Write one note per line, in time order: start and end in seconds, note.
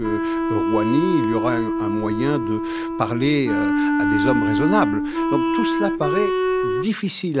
0.01 3.43 E4
3.43 5.12 D4
5.12 5.98 E4
5.98 6.84 F#4